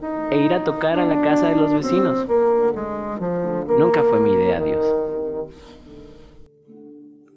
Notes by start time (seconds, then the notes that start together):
0.00 D#4
0.91 D4
1.81 C4
2.27 A#3
2.74 G#3
3.19 F3
3.67 A#3
4.55 D#3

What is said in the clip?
e ir a tocar a la casa de los vecinos. Nunca fue mi idea Dios.